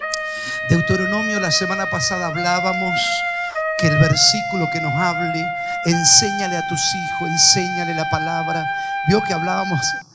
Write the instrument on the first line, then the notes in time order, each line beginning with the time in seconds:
trumpet
0.00 D#5
2.34 F5
3.54 D#5
4.12 F5
5.90 G5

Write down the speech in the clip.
Deuteronomio, la semana pasada hablábamos que el versículo que nos hable, enséñale a tus hijos, enséñale la palabra. Vio que hablábamos